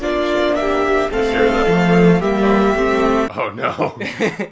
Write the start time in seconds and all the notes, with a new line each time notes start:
0.00 A#3 D4 F4 D5
0.55 G4 E5
1.10 A3 C4 A4 F5
1.67 F3 A3
2.19 G3 A#3 G4 E5
2.74 A3 C4